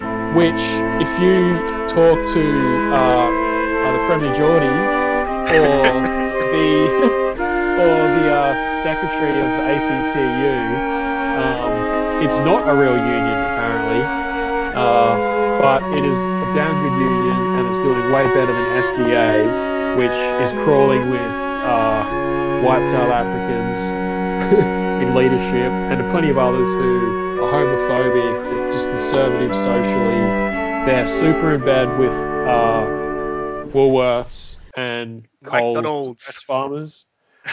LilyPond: <<
  \new Staff \with { instrumentName = "trumpet" } { \time 4/4 \tempo 4 = 57 a'2 b'4 c''4 | d''4 dis''2 f''4 | g''2. dis''4 | f''4 fis''4 f''4 ais''4~ |
ais''2. gis''4~ | gis''2 fis''2~ | fis''4 cis''4 d''4 b'4 | e''2 d''2 | }
  \new Staff \with { instrumentName = "saxophone" } { \time 4/4 e'2 b'4. a'8 | g'2 c''4 ais'4~ | ais'2. gis'4~ | gis'4 ais'4 b'4 cis''4~ |
cis''2 dis''4. b'8 | cis''4. b'8 ais'2~ | ais'2 b'4 fis'4 | b'4 a'8 g'8 fis'2 | }
  \new Staff \with { instrumentName = "viola" } { \time 4/4 c'2 e'2 | d'4 c'4 g'4 f'4 | dis'2 cis'4 dis'4 | cis'2 gis'4 fis'4~ |
fis'1~ | fis'8 dis'8 f'4 cis'2~ | cis'4 fis'2 d'4~ | d'4 cis'4 a2 | }
  \new Staff \with { instrumentName = "cello" } { \time 4/4 a,4 a4 gis4 a4 | b4 c'2 d'4 | dis'2 ais4 c'4 | cis'4 ais4 gis4 fis4~ |
fis4 fis'8 f'8 dis'8 cis'8 b8 gis8 | cis'4 cis4 fis2~ | fis2 b4. a8 | g4 a4 d2 | }
>>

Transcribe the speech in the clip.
which, if you talk to uh, uh, the Friendlyjordies or the or the uh, secretary of the ACTU, um, it's not a real union apparently, uh, but it is a damn good union and it's doing way better than SDA, which is crawling with uh, white South Africans in leadership and plenty of others who are homophobic, they're just conservative socially. They're super in bed with uh, Woolworths and Coles Farmers.